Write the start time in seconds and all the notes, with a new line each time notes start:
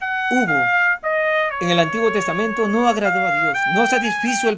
0.00 F#5
0.47 F5
1.03 D#5
1.50 C#5
3.03 F5
3.54 G5
4.03 G#5
4.27 G5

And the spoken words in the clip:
hubo en el Antiguo Testamento no agradó a Dios, no satisfizo el